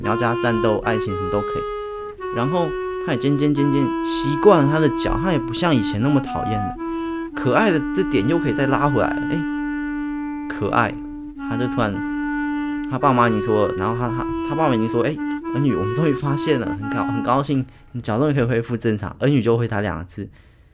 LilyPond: \new Staff \with { instrumentName = "clarinet" } { \time 4/4 \tempo 4 = 111 f'4. fis'8 gis'2 | fis'2~ fis'8 e'4.~ | e'2~ e'8 d'8 cis'8 b8~ | b8 e'4 d'2~ d'8~ |
d'1~ | d'4 cis'4 d'2 | fis'2 e'2 | d'8 e'8 fis'4 e'8. d'16 cis'4 | }